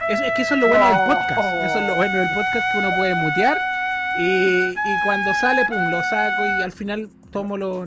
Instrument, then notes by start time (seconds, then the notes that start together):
trumpet
0.00 E5
0.92 F#5
4.74 G#5
5.71 F#5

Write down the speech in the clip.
Es, es que eso es lo bueno del podcast. Eso es lo bueno del podcast que uno puede mutear y, y cuando sale, pum, lo saco y al final tomo lo.